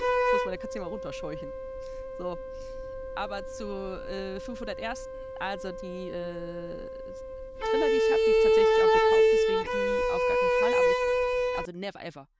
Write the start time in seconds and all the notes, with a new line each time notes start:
0.00 B4
0.49 C5
7.61 A4
9.66 B4